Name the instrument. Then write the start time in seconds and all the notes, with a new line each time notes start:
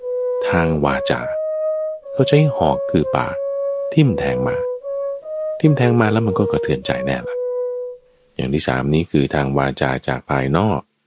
horn
0.00 B4
0.81 C#5
1.18 D#5
2.02 C#5
3.01 C5
3.17 C#5
4.03 B4
4.81 C#5
5.22 D#5
5.62 C#5
5.79 G#4
6.03 A#4
6.82 C#5
7.21 B4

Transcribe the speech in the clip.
ทางวาจาเขาใช้หอกคือปากทิ่มแทงมาทิ่มแทงมาแล้วมันก็กระเทือนใจแน่ละอย่างที่สามนี้คือทางวาจาจากภายนอก